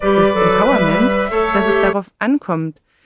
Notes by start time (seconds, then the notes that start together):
0.00 G3 G4 B4 D5
0.33 F#3 A4
0.64 G3 B4 E5
1.30 A3 A4 C#5
1.64 G4